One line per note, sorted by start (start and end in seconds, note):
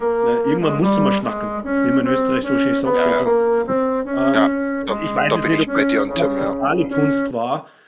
0.00 0.60 A#3
0.61 0.81 G#3
0.81 1.22 G3
1.22 1.63 G#3
1.63 2.04 C#4
2.04 2.42 C4
2.42 2.83 C#4
2.84 3.24 B3
3.24 3.65 A#3
3.66 4.04 C4
4.04 4.86 C#4
4.88 5.66 G#3
5.66 6.06 C#4
6.07 6.88 C#3
6.89 7.29 C#4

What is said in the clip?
Irgendwann muss man schnacken, wie man in Österreich so schön sagt. Ja, also, ähm, ja, da, ich weiß es nicht, ob das Tim, ja. Kunst war,